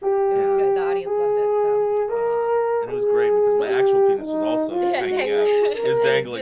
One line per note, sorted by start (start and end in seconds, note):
0.01 1.05 G4
1.05 2.09 G#4
2.09 2.87 A#4
2.88 3.65 G#4
3.65 4.18 G4
4.19 4.70 D#4
4.70 4.96 F4
4.98 5.23 F#4
5.23 5.74 G#4
5.74 6.25 A#4